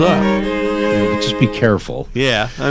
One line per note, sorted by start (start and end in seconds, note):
0.00 0.45 G3
0.00 1.68 D#4
0.00 0.42 A#4
0.00 0.21 D#5
0.21 0.42 C#5
0.42 1.68 G#3
0.42 1.65 G#4
0.42 1.66 C5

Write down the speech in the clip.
up. Yeah, but just be careful. Yeah, I